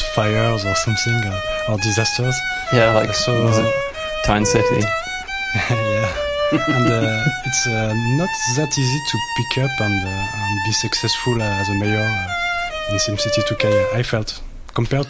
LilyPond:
\new Staff \with { instrumentName = "violin" } { \time 4/4 \tempo 4 = 137 dis''4. e''8 fis''4 dis''4 | gis''4 fis''4 e''4 dis''4 | cis''4 dis''4 b'4 e''8 fis''8 | g''4 cis''4 d''4 e''4 |
fis''4 g''4 a''2 | ais''2 g''4 a''4~ | a''4 ais''4 a''4 g''4 | f''4 dis''4 d''4 c''4 | }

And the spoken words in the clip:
fires or something uh, or disasters. Yeah, like so was it Tyne City. yeah, and uh, it's uh, not that easy to pick up and uh, and be successful as a mayor uh, in SimCity 2K. I felt compared